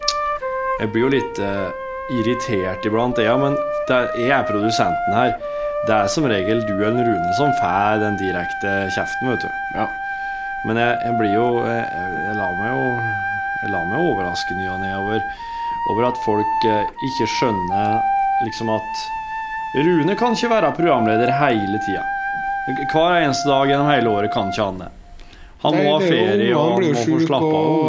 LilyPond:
\new Staff \with { instrumentName = "flute" } { \time 4/4 \tempo 4 = 78 d''8 c''8 ais'4 c''2 | d''4 dis''4 f''4 d''4 | dis''4 f''4 g''2~ | g''2 f''4 g''4~ |
g''1 | ais''4 a''4 ais''4 g''4 | a''2. f''4 | g''2 f''2 | }